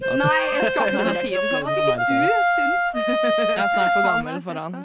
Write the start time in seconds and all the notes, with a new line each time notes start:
0.01 C5
1.31 C#5
1.65 D#5
1.97 F5
2.93 D#5
3.57 F5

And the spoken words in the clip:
At- Nei, jeg skal ikke Det si det sånn at ikke du syns Jeg er snart for Han gammel for han, det.